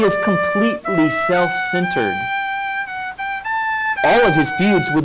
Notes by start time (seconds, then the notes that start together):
0.00 D5
0.83 E5
1.32 F#5
1.82 G5
2.87 F#5
3.17 G5
3.44 A5
3.96 G5
4.45 F#5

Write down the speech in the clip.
is completely self centered. All of his feuds with